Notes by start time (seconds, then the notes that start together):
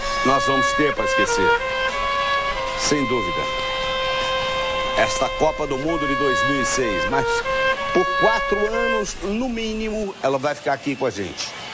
0.00 C#5
0.97 C5
1.27 A#4
1.59 C5
1.91 C#5
2.55 C5
5.87 C#5
6.81 C5
7.10 A#4
7.44 C5
7.75 C#5
8.72 C5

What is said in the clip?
nós vamos ter para esquecer. Sem dúvida esta Copa do Mundo de 2006, mas por quatro anos, no mínimo, ela vai ficar aqui com a gente.